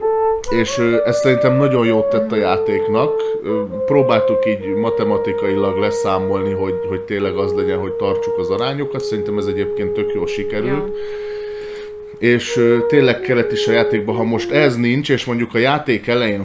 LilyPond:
\new Staff \with { instrumentName = "horn" } { \time 4/4 \tempo 4 = 130 a'4 b'8 cis''8 d''2 | cis''4 a'2~ a'8 b'8 | c''2 ais'2~ | ais'2.~ ais'8 gis'8~ |
gis'4 ais'2 gis'4~ | gis'1~ | gis'2. ais'4~ | ais'8 fis'8 gis'4. fis'8 f'4 | }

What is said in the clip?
és ez szerintem nagyon jót tett a játéknak. Ö, Próbáltuk így matematikailag leszámolni, hogy, hogy tényleg az legyen, hogy tartsuk az arányokat. Szerintem ez egyébként tök jól sikerült. Ja. És tényleg kellett is a játékban, ha most ez nincs, és mondjuk a játék elején